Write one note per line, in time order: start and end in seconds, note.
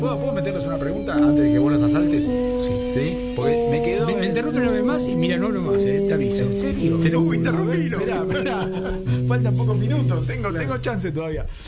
0.00 1.11 C#4
1.11 2.24 D4
2.25 3.38 B3
3.41 4.52 A#3
4.52 5.64 B3
5.64 6.77 G3
6.78 7.91 E3
7.93 9.05 F#3
9.05 10.18 B2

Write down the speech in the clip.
¿Puedo, ¿Puedo meterles una pregunta antes de que vos los asaltes? Sí. ¿Sí? Porque me Si quedo. me, me el- interrumpe una vez más y mira, no hablo más, eh, te aviso. ¿En serio? Te lo Uy, interrumpilo. Espera, espera. Faltan pocos minutos. Tengo, tengo chance todavía.